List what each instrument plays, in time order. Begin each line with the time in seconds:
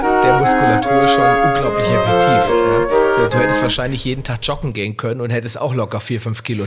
0.00 bassoon D#4, clarinet F#4, oboe A#4, flute F#5
0.40 bassoon C4, clarinet D#4, oboe G#4
0.81 bassoon C#4, clarinet G#4, oboe C#5, flute F5
1.25 bassoon C#3
1.63 bassoon G#3, oboe C5, flute D#5
1.84 bassoon F#3
2.05 bassoon F3, clarinet A4, flute F5
2.46 bassoon A#3, clarinet F4, flute C#5
2.89 bassoon D#3, clarinet G4, oboe A#4
3.29 bassoon G#3, clarinet D#4, oboe G#4, flute C5